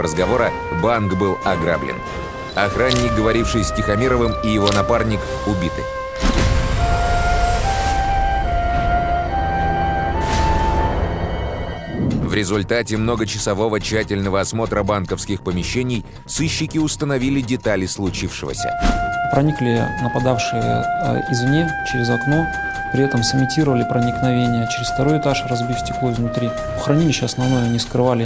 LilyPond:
\new Staff \with { instrumentName = "flute" } { \time 4/4 \tempo 4 = 71 ais'4 c''2 d''4 | dis''4 d''4 c''2 | f''4 g''4 f''4 g''4 | a''4 ais''2.~ |
ais''1~ | ais''2 f''4 gis''4 | f''4 g''2. | f''2. dis''4 | }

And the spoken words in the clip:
разговора банк был ограблен. Охранник, говоривший с Тихомировым, и его напарник убиты. В результате многочасового тщательного осмотра банковских помещений сыщики установили детали случившегося. Проникли нападавшие э, извне, через окно, при этом сымитировали проникновение через второй этаж, разбив стекло изнутри. Хранилище основное они скрывали,